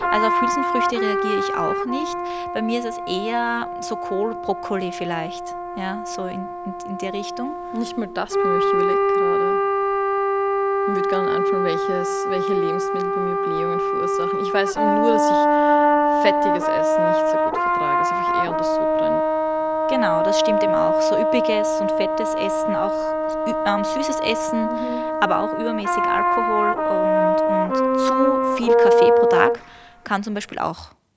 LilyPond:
\new Staff \with { instrumentName = "trombone" } { \time 4/4 \tempo 4 = 65 f'4 g'4 f'2~ | f'1~ | f'4 g'2.~ | g'1 |
d'2 dis'4 f'4 | dis'1~ | dis'1 | f'4 dis'4 c'4 ais4 | }